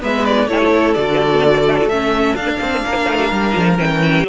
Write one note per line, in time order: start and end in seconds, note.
0.00 0.47 G#3
0.00 0.47 B3
0.00 0.48 B4
0.00 0.25 E5
0.25 0.47 D5
0.47 0.94 A3
0.47 0.96 E4
0.47 2.85 A4
0.47 0.94 C#5
0.94 1.86 D3
0.94 1.90 F#4
0.94 1.88 D5
1.86 2.33 A3
1.86 2.36 C#4
1.86 2.35 E5
2.35 2.58 D4
2.35 3.78 D4
2.35 3.77 F5
2.60 2.84 C4
2.85 3.06 A#3
2.85 4.24 A#4
3.06 3.30 A3
3.31 3.55 G3
3.56 3.78 F3
3.78 4.24 E3
3.78 4.24 C#4
3.78 4.24 G5